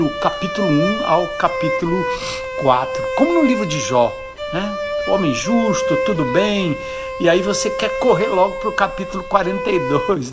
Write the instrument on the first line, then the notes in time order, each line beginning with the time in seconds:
violin
0.00 D5
1.46 C5
1.84 B4
2.18 C5
4.37 D5
5.43 C5
6.14 B4
6.54 C5
9.41 B4